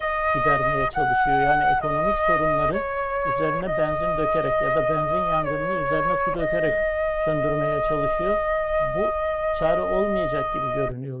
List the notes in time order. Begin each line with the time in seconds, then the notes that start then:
0.00 D#5
0.93 F#5
1.81 D#5
2.72 C#5
3.65 D#5
5.44 C#5
6.37 D#5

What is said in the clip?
gidermeye çalışıyor. Yani ekonomik sorunları üzerine benzin dökerek ya da benzin yangınını üzerine su dökerek Evet. söndürmeye çalışıyor. Bu çare olmayacak gibi görünüyor